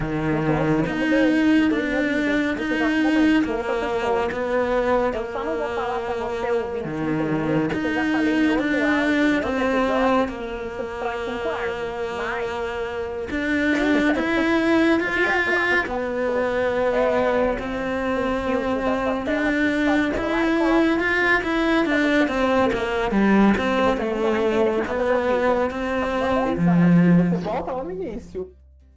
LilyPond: \new Staff \with { instrumentName = "cello" } { \time 4/4 \tempo 4 = 70 dis4 dis'4 d'4 dis'4 | ais4 b4 ais2 | dis4 dis'4 d'4 c'4 | ais2.~ ais8 d'8~ |
d'8 e'4 f'4 b4.~ | b8 c'2 d'4 e'8~ | e'8 f'8 e'8 d'8 c'8 ais8 g8 c'8 | a4 b4 c'4 f4 | }